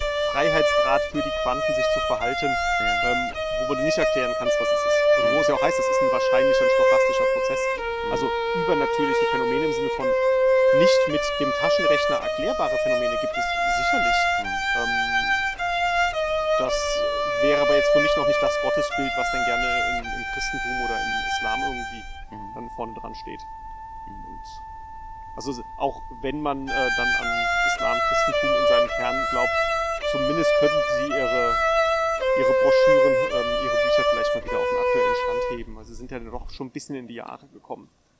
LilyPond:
\new Staff \with { instrumentName = "violin" } { \time 4/4 \tempo 4 = 54 d''4 dis''4 f''4 dis''4 | d''4 c''2 ais'4~ | ais'4 c''4 d''4 dis''4 | f''4 g''4 f''8 dis''8 d''4~ |
d''4 f''4 g''2 | a''1 | g''8 f''8 e''8 d''8 e''4 d''4 | e''4 c''4 d''4 b'4 | }